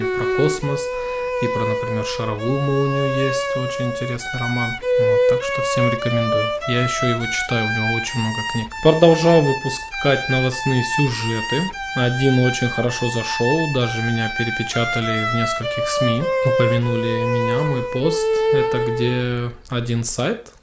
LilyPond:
\new Staff \with { instrumentName = "violin" } { \time 4/4 \tempo 4 = 100 fis'4 b'2. | cis''2. fis''4 | b'4 cis''4 d''4 e''4 | fis''8 g''4 ais''4 a''4.~ |
a''8 g''4 a''4 ais''4 g''8~ | g''4. a''4. g''4~ | g''8 f''8 e''4 d''4 c''4 | b'2 a'2 | }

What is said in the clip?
и про космос, и про, например, шаровую молнию есть очень интересный роман. Вот, так что всем рекомендую. Я еще его читаю, у него очень много книг. Продолжал выпускать новостные сюжеты. Один очень хорошо зашел, даже меня перепечатали в нескольких СМИ. Упомянули меня, мой пост. Это где один сайт,